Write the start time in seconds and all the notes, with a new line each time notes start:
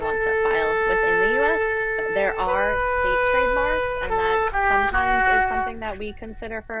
0.00 A4
2.46 B4
4.09 A4
4.52 G4
4.92 F#4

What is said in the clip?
want to file within the US. There are state trademarks and that sometimes is something that we consider for